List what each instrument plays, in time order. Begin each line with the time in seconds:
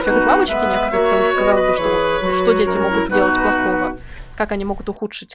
0.00 bassoon B2, clarinet D#4, oboe F#4, flute B4
0.46 bassoon G#3, clarinet B3, oboe B4, flute E5
0.91 bassoon A#3, clarinet F#4, oboe C#5
1.33 bassoon B3, flute D#5
1.55 oboe B4
1.76 bassoon E3, clarinet G#4, flute C#5
2.20 bassoon F#3, clarinet F#4
2.65 bassoon F#2, oboe A#4
2.87 clarinet E4
3.08 bassoon B2, clarinet D#4, oboe F#4, flute B4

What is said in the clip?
эффект бабочки некоторые, потому что казалось бы, что вот что дети могут сделать плохого, как они могут ухудшить